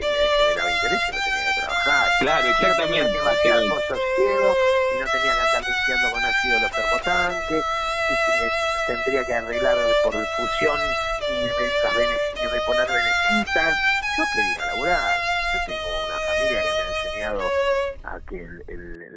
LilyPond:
\new Staff \with { instrumentName = "violin" } { \time 4/4 \tempo 4 = 107 d''4 f''4 g''4 f''4 | e''4 d''2 c''4~ | c''4 e''4 fis''4 g''4 | e''8 f''8 e''2.~ |
e''4 d''4 e''2 | d''2 dis''4 f''4 | g''4 gis''4 f''2 | dis''2. cis''4 | }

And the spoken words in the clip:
y me generaba interés y no tenía que trabajar. Claro, exactamente. no tenía que vaciar pozos ciegos y no tenía que andar limpiando con ácido los termotanques y tendría que arreglar por fusión y, las y reponer venecitas. Yo quería laburar. Yo tengo una familia que me ha enseñado a que el,